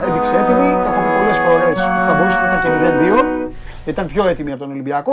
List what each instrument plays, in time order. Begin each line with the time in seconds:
0.00 bassoon G#3, clarinet B3, oboe D#4, flute B4
0.45 bassoon F#3
0.85 bassoon E3, oboe G#4, flute C#5
1.74 bassoon F#3, clarinet A#3, oboe F#4
2.62 bassoon B2, clarinet D#4, flute B4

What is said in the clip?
Έδειξε έτοιμη, έχω πει πολλές φορές ότι θα μπορούσε να ήταν και 0-2. Ήταν πιο έτοιμη από τον Ολυμπιακό.